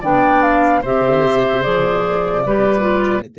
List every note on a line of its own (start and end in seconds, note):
0.00 0.83 B3
0.00 0.82 D4
0.00 0.80 D5
0.00 0.42 G5
0.42 0.82 F5
0.81 1.64 C4
0.81 1.62 G4
0.81 2.41 C5
0.81 1.62 E5
1.62 2.45 F3
1.62 2.42 G#4
1.62 3.22 D5
2.45 3.22 G3
2.45 2.80 G4
2.45 3.22 B4
2.80 3.20 F4